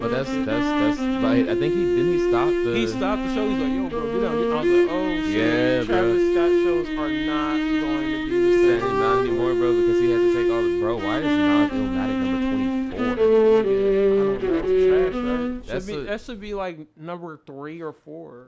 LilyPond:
\new Staff \with { instrumentName = "viola" } { \time 4/4 \tempo 4 = 123 ais8 c'8 d'4 c'4 f'4~ | f'2 c'2 | ais4. f'8 dis'2 | f'2 dis'2~ |
dis'4 f'4 g'4 f'4~ | f'2~ f'8 dis'8 d'4 | c'2~ c'8 b8 a4 | g4. fis16 e16 fis4 b4 | }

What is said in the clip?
But that's shit. that's that's. But I think he didn't he stop the. he stopped the show. He's like, "Yo, bro, get down." Get. I was like, "Oh shit!" Yeah, bro. Travis Scott shows are not going to be the same. Same, not anymore, bro, because he had to take all the bro. Why is Nas Illmatic number twenty four? Nigga, I don't know. It's trash, right? Should That's be a- that should be like number three or four.